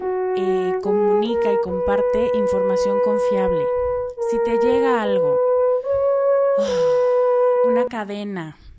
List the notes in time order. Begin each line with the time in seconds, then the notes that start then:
0.00 F#4
0.83 G#4
1.25 A#4
1.68 B4
4.17 A#4
5.01 B4
5.83 C#5
6.66 B4